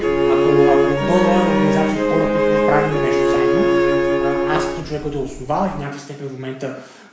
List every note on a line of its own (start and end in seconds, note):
0.00 0.98 C#3
0.00 0.97 F4
0.00 0.96 G#4
0.00 1.95 C#5
0.96 1.93 G3
0.96 2.91 D#4
0.96 1.92 A#4
1.93 2.89 G#3
1.93 4.83 G#4
1.93 2.91 C5
2.89 4.82 C#3
2.89 4.84 F4
2.89 4.84 C#5